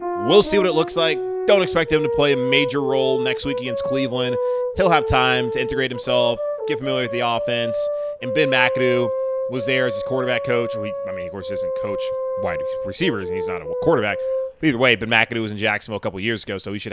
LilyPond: \new Staff \with { instrumentName = "horn" } { \time 4/4 \tempo 4 = 132 f'4 dis'8 f'8 fis'2 | ais'4 b'4 a'4. b'8 | cis''4 b'4. a'4.~ | a'4 b'16 cis''8. d''8 a'8 d''8 cis''8 |
d''2 c''2~ | c''4 cis''2.~ | cis''4 c''2.~ | c''8 ais'8 a'4 b'4 c''4 | }